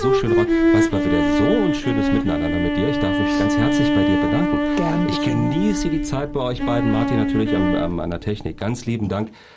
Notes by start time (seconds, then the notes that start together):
0.00 G4
0.26 F4
0.47 E4
0.91 D4
1.83 C#4
2.25 D4
6.58 C#4
7.45 D4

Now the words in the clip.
so schön raus, was war wieder so ein schönes Miteinander mit dir. Ich darf mich ganz herzlich bei dir bedanken. Gern Ich genieße die Zeit bei euch beiden, Martin natürlich am, am, an der Technik. Ganz lieben Dank.